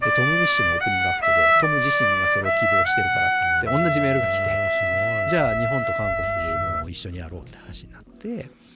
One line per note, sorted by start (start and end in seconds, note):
0.01 0.80 D5
0.80 1.20 F#5
1.21 1.62 E5
1.62 2.43 D5
2.44 2.85 E5
2.85 3.65 F#5
3.65 6.88 E5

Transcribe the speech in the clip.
でトム・ミッシュのオープニングアクトでトム自身がそれを希望してるからって同じメールが来て、じゃあ日本と韓国も一緒にやろうって話になって